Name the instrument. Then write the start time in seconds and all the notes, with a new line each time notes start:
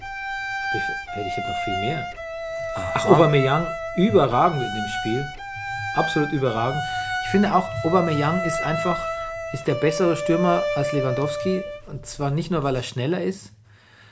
violin
0.00 G5
1.07 F5
2.16 E5
4.29 F#5
5.37 G5
6.44 F#5
7.51 E5
9.67 D5